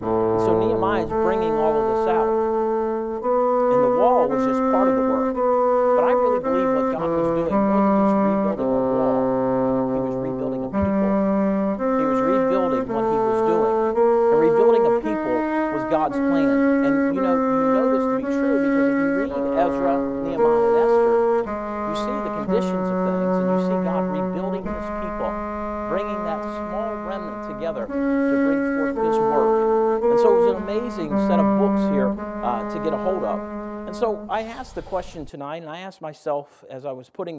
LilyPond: \new Staff \with { instrumentName = "bassoon" } { \time 4/4 \tempo 4 = 56 a,4 a2 b4 | c'4 b4 c'8 e8 g4 | c2 g4 c'4 | a4 ais4 dis'4 cis'4 |
c'4 cis'4 cis4 ais4 | gis4 fis2 gis4~ | gis2 cis'4 a4 | ais8 gis8 g4 gis2 | }